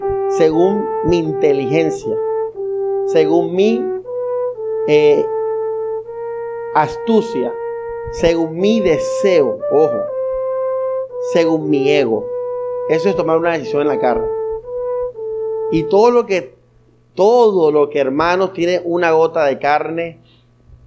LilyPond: \new Staff \with { instrumentName = "horn" } { \time 4/4 \tempo 4 = 119 g'4 a'4. g'4. | a'4 g'2 fis'4 | b'4 a'2. | ais'1~ |
ais'4 c''2 d''4 | c''2 b'4 g'4 | b'2. a'4~ | a'4 b'4 a'2 | }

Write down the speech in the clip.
según mi inteligencia, según mi eh, astucia, según mi deseo, ojo, según mi ego. Eso es tomar una decisión en la carne. Y todo lo que, todo lo que hermanos tiene una gota de carne,